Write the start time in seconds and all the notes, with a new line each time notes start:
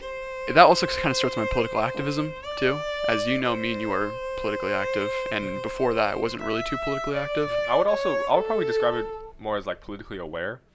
0.00 C5
2.43 D5
3.43 C5
6.39 E5
7.13 D5
7.87 C#5
8.32 A4